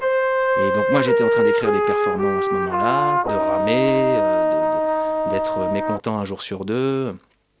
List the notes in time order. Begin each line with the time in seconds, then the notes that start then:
0.00 C5
1.07 A#4
1.63 G#4
2.18 G4
2.71 F4
3.27 D#4